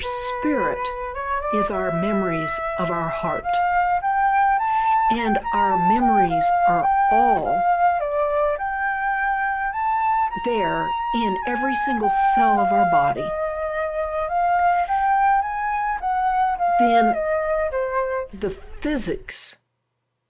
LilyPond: \new Staff \with { instrumentName = "flute" } { \time 4/4 \tempo 4 = 105 b'2 cis''8 d''8 e''4~ | e''2 f''4 g''4 | a''4 ais''16 g''16 ais''8 a''8 g''8 f''4 | g''4 f''4 d''4 g''4~ |
g''4 a''4 ais''2 | gis''4 g''4 f''4 dis''4~ | dis''4 f''4 g''4 gis''4 | fis''4 f''4 dis''4 c''4 | }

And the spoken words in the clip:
spirit is our memories of our heart, and our memories are all there in every single cell of our body. Then the physics